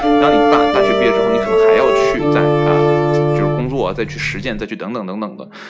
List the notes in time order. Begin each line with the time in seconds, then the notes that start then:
0.00 D4 A4 D5 F5
0.72 G3 A#4 E5
1.44 A3 A4 C#5
1.80 G4
2.17 D3 F4 A4 D5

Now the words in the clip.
然后你大大学毕业之后，你可能还要去再啊，就是工作，再去实践，再去等等等等的。